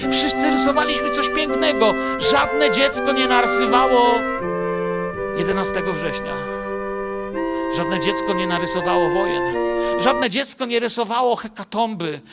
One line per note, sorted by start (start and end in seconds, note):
0.00 0.74 C4
0.00 0.73 C4
0.00 0.70 G4
0.00 0.73 E5
0.70 1.46 B3
0.70 2.19 G4
0.70 1.43 D5
0.70 1.47 D5
1.46 2.20 C4
1.46 2.92 C5
1.46 2.21 E5
2.20 2.94 A3
2.20 2.93 A4
2.20 2.95 F5
2.92 3.65 B3
2.92 4.01 G4
2.92 4.02 D5
2.92 3.30 G5
3.30 3.66 F5
3.65 4.38 C4
3.65 4.39 E5
4.01 4.19 A4
4.01 5.12 C5
4.23 4.41 A#4
4.40 5.13 F3
4.40 5.15 A4
4.40 7.34 D5
5.13 7.33 G3
5.13 8.76 G4
5.13 7.32 B4
7.32 8.79 E4
7.32 9.52 C5
7.32 8.80 A#5
8.76 10.23 F4
8.76 9.50 F4
8.76 9.53 A5
9.50 10.23 A#3
9.50 10.24 D5
9.50 10.24 A#5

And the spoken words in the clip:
Wszyscy rysowaliśmy coś pięknego. Żadne dziecko nie narysowało 11 września. Żadne dziecko nie narysowało wojen. Żadne dziecko nie rysowało hekatomby.